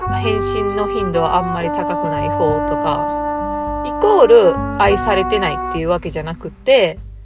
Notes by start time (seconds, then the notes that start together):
0.00 F#4
0.22 G4
1.13 F#4
1.62 D4
4.40 C#4
4.89 F#4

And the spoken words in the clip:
返信の頻度はあんまり高くない方とか。イコール愛されてないっていうわけじゃなくて